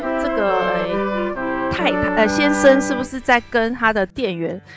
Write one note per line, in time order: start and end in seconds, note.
0.00 0.45 C4
0.00 0.45 E4
0.00 0.24 G4
0.00 0.44 E5
0.27 0.88 C5
0.46 0.90 F#3
0.46 0.89 A4
0.46 1.35 D5
0.88 1.33 G3
0.88 1.11 G4
0.88 1.32 B4
1.13 1.35 F4
1.33 1.77 C3
1.33 1.78 E4
1.33 1.78 G4
1.33 1.78 C5
1.77 2.19 F#3
1.77 3.10 D4
1.77 2.22 A4
1.77 2.21 D5
2.19 3.07 G3
2.19 3.10 G4
2.19 3.10 B4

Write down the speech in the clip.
这个呃太太呃先生是不是在跟他的店员